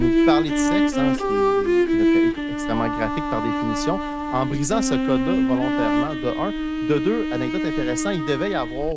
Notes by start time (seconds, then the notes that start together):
0.00 E4
0.49 D4
0.92 C4
1.19 G4
1.65 F4
1.87 E4
2.35 D4
4.69 C4
5.61 D4
6.08 D#4